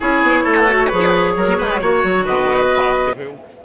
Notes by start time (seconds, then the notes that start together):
0.00 C#4 E4 G#4 C#5
0.22 B3
0.43 A3 A4
0.68 F#4
0.87 F3 G#4 B4
1.36 F#3 A#4
1.57 G#3 B4
1.81 A#3 F#4 C#5
2.03 F#3
2.25 B3 B4 D#5